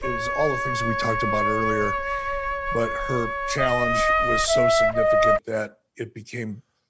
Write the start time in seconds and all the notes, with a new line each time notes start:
0.02 C#5
3.57 D#5
4.47 E5
4.93 D#5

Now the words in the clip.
It was all the things that we talked about earlier. but her challenge was so significant that it became